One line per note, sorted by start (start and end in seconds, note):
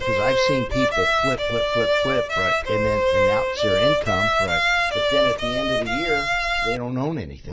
0.00 0.69 C5
0.70 0.91 D5
0.91 1.37 E5
1.38 2.29 D5
2.29 2.63 E5
2.65 3.56 C5
3.56 4.02 D5
4.06 4.47 E5
4.47 4.90 F5
4.90 5.36 D5
5.38 5.84 D#5
5.85 6.77 F5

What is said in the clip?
Because I've seen people flip, flip, flip, flip. Right. And then, and that's their income. Right. But then at the end of the year, they don't own anything.